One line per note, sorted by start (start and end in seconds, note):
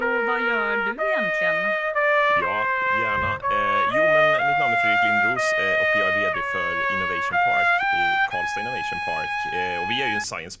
0.00 0.96 A#4
0.98 1.94 D#5
1.94 2.41 D5
2.41 3.39 C5
3.42 3.90 C#5
3.90 4.38 D#5
4.38 5.35 F5
5.36 6.33 D#5
6.33 7.31 C#5
7.32 7.79 F5
7.79 8.28 G5
8.30 10.24 G#5